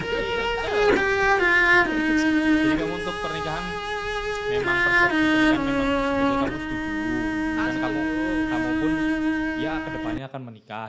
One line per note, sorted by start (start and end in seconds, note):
0.00 0.67 A#4
0.67 0.90 G#4
0.96 1.39 G4
1.39 1.85 F4
1.85 2.78 D#4
2.78 4.63 G#4
4.63 5.09 F4
5.10 5.55 D#4
5.55 6.47 C#4
6.48 10.17 D#4